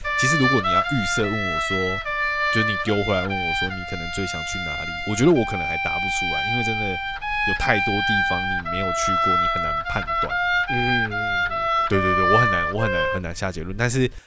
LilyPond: \new Staff \with { instrumentName = "oboe" } { \time 4/4 \tempo 4 = 146 d''4. e''8 f''4 e''4~ | e''4 d''2 f''4 | g''4 f''2.~ | f''4 g''2.~ |
g''4. gis''4 g''4.~ | g''4 e''2. | f''8 e''8 f''4 g''4 f''4 | e''4 d''2 c''4 | }